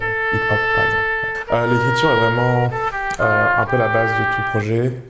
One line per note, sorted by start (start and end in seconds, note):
0.00 1.45 A4
1.47 2.69 A#4
2.71 2.91 A4
2.91 3.16 G4
3.18 3.66 F4
3.66 4.63 G4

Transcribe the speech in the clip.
hip-hop par exemple. L'écriture est vraiment un peu la base de tout projet.